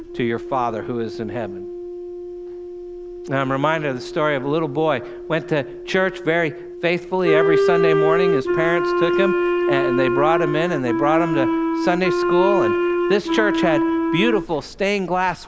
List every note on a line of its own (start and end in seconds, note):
0.00 7.20 F4
7.23 8.43 G4
8.44 10.83 F4
10.83 12.01 E4
12.01 13.21 F4
13.25 14.45 E4